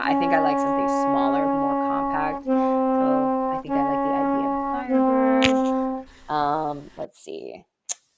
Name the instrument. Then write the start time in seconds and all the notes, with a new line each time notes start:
saxophone
0.00 C#4
2.42 C4
3.63 C#4
4.85 C4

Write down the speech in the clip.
I think I like something smaller, more compact. So I think I like the idea of Firebird. Um, let's see.